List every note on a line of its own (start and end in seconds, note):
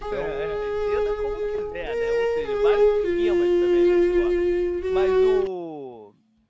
0.01 1.83 G#4
1.86 2.44 A#4
2.44 3.03 G#4
3.03 4.82 F4
4.82 5.42 F#4